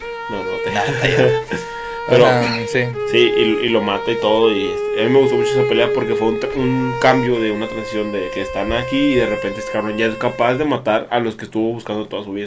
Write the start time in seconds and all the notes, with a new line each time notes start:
0.00 A#4
1.06 A4
1.47 A#4
2.93 G#4
3.68 A#4
4.41 G#4
6.57 A#4
7.33 C5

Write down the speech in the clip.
No, no, te... No, yo. Pero- sí. Sí, y, y lo mata y todo. Y este, a mí me gustó mucho esa pelea porque fue un, un cambio de una transición de que están aquí y de repente este cabrón ya es capaz de matar a los que estuvo buscando toda su vida.